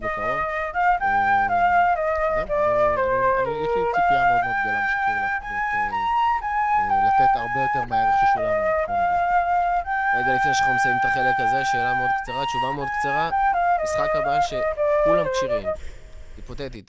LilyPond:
\new Staff \with { instrumentName = "flute" } { \time 4/4 \tempo 4 = 122 dis''4. f''8 g''4 f''4 | dis''4 d''4 c''4 ais'4 | f''4 g''2 gis''4 | ais''4 gis''4 g''4 gis''4 |
g''4 dis''4 f''2 | g''1~ | g''4 ais''4 gis''4 g''8 f''8 | dis''4 f''8 dis''8 d''4 c''8 d''16 dis''16 | }